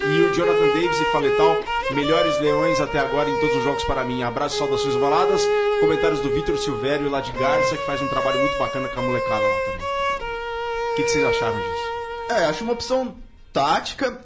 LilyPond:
\new Staff \with { instrumentName = "violin" } { \time 4/4 \tempo 4 = 147 g'4 gis'4 ais'4 gis'4 | ais'8 c''16 ais'16 d''4 c''4 ais'4~ | ais'2. gis'4~ | gis'1~ |
gis'4. ais'8 c''4 cis''4~ | cis''2 c''2 | cis''4 ais'2.~ | ais'1 | }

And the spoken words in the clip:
E o Jonathan Davis e Faletal, melhores leões até agora em todos os jogos para mim. Abraço, saudações ovaladas. Comentários do Vitor Silvério lá de Garça, que faz um trabalho muito bacana com a molecada lá também. O que, que vocês acharam disso? É, acho uma opção tática.